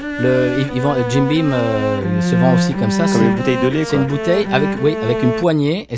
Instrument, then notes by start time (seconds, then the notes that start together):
cello
0.00 D4
0.68 B3
1.36 C4
2.02 F3
2.74 G3
3.37 C4
3.74 A#3
4.10 A3
4.45 G3
4.77 A3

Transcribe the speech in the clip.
Le, ils, vendent- Jim Beam euh, se vend aussi comme ça. Comme c'est- les bouteilles de lait, C'est une bouteille avec oui avec une poignée et